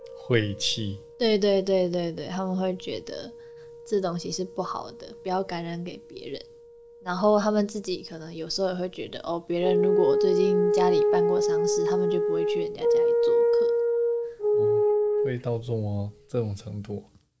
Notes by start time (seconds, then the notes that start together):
0.00 A#4
9.61 G#4
12.80 A#4
14.39 G#4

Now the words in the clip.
晦气，对对对对对，他们会觉得这东西是不好的，不要感染给别人。然后他们自己可能有时候也会觉得，哦，别人如果最近家里办过丧事，他们就不会去人家家里做客，哦，会到这么这种程度，